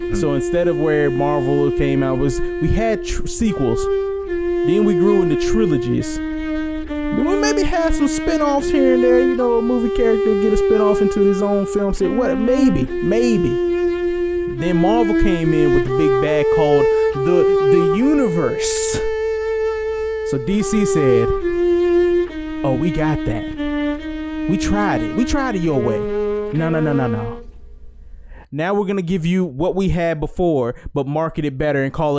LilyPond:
\new Staff \with { instrumentName = "viola" } { \time 4/4 \tempo 4 = 70 f'1 | g'4 f'2 dis'4 | d'4 dis'4 f'4 g'4~ | g'2 c'4 f'4~ |
f'4 e'4 f'8 g'8 a'4 | g'4 a'2. | g'4 f'4 dis'4. d'8 | dis'2 gis4 ais4 | }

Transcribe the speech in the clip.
Mhm. So instead of where Marvel came out was we had tr- sequels, then we grew into trilogies. Then we maybe had some spin-offs here and there, you know, a movie character get a spin-off into his own film set. What maybe, maybe. But then Marvel came in with the big bag called the the universe. So DC said, "Oh, we got that. We tried it. We tried it your way. No, no, no, no, no. Now we're gonna give you what we had before, but market it better and call